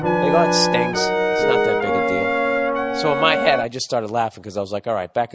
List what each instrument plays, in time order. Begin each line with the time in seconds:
0.00 tuba F3, trombone D4, horn B4, trumpet G#5
0.91 tuba F#3, trombone D#4, horn A#4, trumpet F#5
1.39 tuba G#3
1.80 tuba A#3, trombone C#4, horn C#5, trumpet F5
2.75 trumpet F#5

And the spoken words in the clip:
They go, "It stings. It's not that big a deal." So in my head, I just started laughing because I was like, all right, back